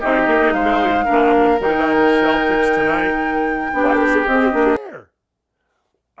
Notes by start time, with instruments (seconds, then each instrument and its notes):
0.00 bassoon C4, clarinet D#4, oboe G4, flute D#5
0.26 bassoon A#3
0.53 bassoon G#3, oboe C5, flute F5
1.05 bassoon A#3, clarinet D4, oboe A#4
1.59 bassoon D#3, clarinet D#4, flute G5
3.73 bassoon B3, clarinet D4, oboe G4
4.26 clarinet C4, bassoon C4, flute D#5
4.52 bassoon A#3, clarinet D4